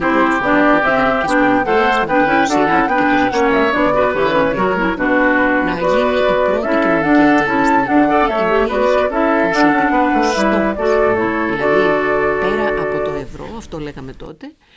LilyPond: <<
  \new Staff \with { instrumentName = "flute" } { \time 4/4 \tempo 4 = 145 c''4 d''4 e''4 g''4 | fis''4 g''4 fis''4 g''4 | fis''8 e''8 d''4 cis''2 | b'2 d''2 |
e''4 fis''4 a''4 fis''4 | e''4 d''4 e''4 fis''4~ | fis''4 e''4 d''4 cis''4 | d''1 | }
  \new Staff \with { instrumentName = "oboe" } { \time 4/4 g'1 | c''4 b'4 a'4 b'4 | cis''4. b'4. ais'4 | fis'2 b'2 |
a'2.~ a'8 d''8 | cis''4 b'4 a'2 | b'2 a'2~ | a'1 | }
  \new Staff \with { instrumentName = "clarinet" } { \time 4/4 e'4 d'4 c'4 d'4 | a'4 d'8 e'8 fis'8 e'8 d'4 | cis'4 d'8 fis'8 g'8 cis'8 fis'8 e'8 | d'2 fis'2 |
e'4 d'4 e'4 d'8 a'8~ | a'8 g'8 fis'4 e'4 d'4~ | d'4 e'4 fis'4 e'4 | fis'1 | }
  \new Staff \with { instrumentName = "bassoon" } { \time 4/4 c'4 b4 c'4 b4 | a4 b8 cis'8 d'8 cis'8 b4 | ais4 b4 e4 fis4 | b,2 b2 |
cis'4 d'4 cis'4 d'4 | a4 b4 cis'4 d'8 cis'8 | b8 a8 g4 a2 | d1 | }
>>